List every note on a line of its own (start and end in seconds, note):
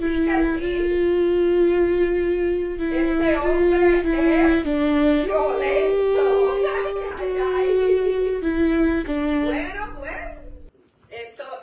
0.00 0.61 E4
0.61 2.79 F4
2.79 3.41 E4
3.42 4.04 F4
4.04 4.64 E4
4.64 5.27 D4
5.28 7.15 G4
7.18 8.42 F#4
8.42 9.04 E4
9.06 9.69 D4